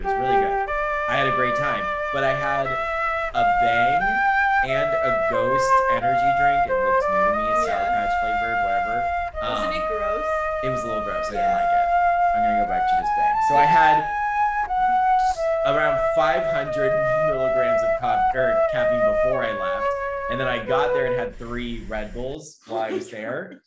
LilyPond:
\new Staff \with { instrumentName = "flute" } { \time 4/4 \tempo 4 = 90 g'4 d''2. | e''4 f''4 g''4 e''4 | c''4 f''4 c''8 d''8 dis''8 f''8~ | f''2 dis''2~ |
dis''4 f''2 fis''8 gis''8 | a''4 gis''4 fis''4 e''4~ | e''4 dis''4 e''4 fis''8 e''8 | dis''4 cis''2 b'4 | }